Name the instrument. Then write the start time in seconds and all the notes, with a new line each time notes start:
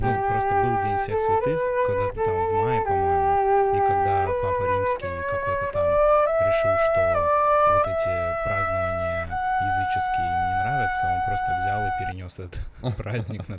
flute
0.01 G4
1.09 A4
1.40 B4
2.16 A4
2.84 G4
4.26 B4
5.01 C#5
5.73 D5
6.26 E5
7.14 D5
7.83 E5
9.29 F#5